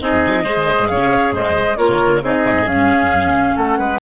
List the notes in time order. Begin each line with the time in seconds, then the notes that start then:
0.00 C4 D#4 G#4 D#5
0.43 G#3 G#4 C5
0.88 C#4 C#5 F5
1.34 G#3 C5 D#5
1.76 A#3 F4 A#4 C#5
2.21 C4 D#4 G#4 D#5
2.64 C#4 F5
3.56 A3 A4 F#5
3.78 G#3 B4